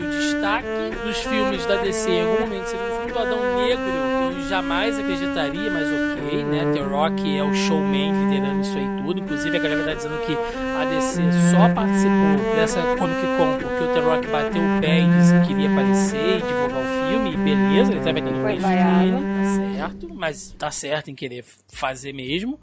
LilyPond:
\new Staff \with { instrumentName = "cello" } { \time 4/4 \tempo 4 = 97 d'4 a8 ais8 c'8 ais8 a4 | ais4 b4 c'4 cis'4~ | cis'4 d'4 d4 g4~ | g2. d'4 |
ais4 c'4 f4 g4 | a8 b8 c'4 b4 a8 g8 | f4 g4 a8 b8 c'4 | g4 c4 fis4 g4 | }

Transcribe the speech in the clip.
o destaque dos filmes da DC em algum momento seria um filme do Adão Negro, eu jamais acreditaria, mas ok, né? The Rock é o showman liderando isso aí tudo, inclusive a galera tá dizendo que a DC só participou dessa Comic Con porque o The Rock bateu o pé e disse que queria aparecer e divulgar o filme, e beleza, ele tá vendendo o peixe vaiado. dele, tá certo, mas tá certo em querer fazer mesmo.